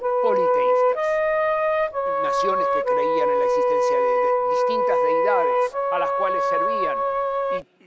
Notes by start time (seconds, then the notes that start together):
0.00 B4
0.94 D#5
1.90 C#5
2.84 B4
5.71 C#5